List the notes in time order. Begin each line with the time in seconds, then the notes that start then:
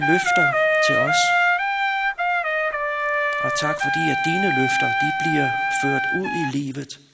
0.00 G5
0.25 F5
0.52 D#5
1.06 F5
1.58 G5
2.17 F5
2.43 D#5
2.71 D5
3.79 G5
6.23 G#5